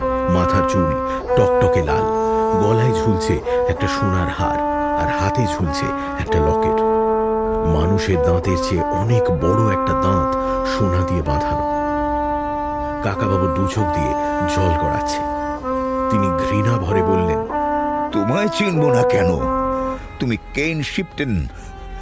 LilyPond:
\new Staff \with { instrumentName = "trombone" } { \time 4/4 \tempo 4 = 96 c'2 b4 a4~ | a4. b8 cis'4 d'4~ | d'4 cis'4 a2~ | a4 b8 c'8 d'8 b8 c'4~ |
c'2 d'2~ | d'4 c'4 d'2~ | d'4 c'2 a4 | d'4 e'4 b4 c'4 | }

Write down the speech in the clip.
মাথার চুল টকটকে লাল। গলায় ঝুলছে একটা সোনার হার আর হাতে ঝুলছে একটা লকেট। মানুষের দাঁতের চেয়ে অনেক বড় একটা দাঁত সোনা দিয়ে বাঁধানো। কাকাবাবু দু চোখ দিয়ে জল গড়াচ্ছে। তিনি ঘৃণা ভরে বললেন তোমায় চিনব না কেন? তুমি কেন শিপটেন।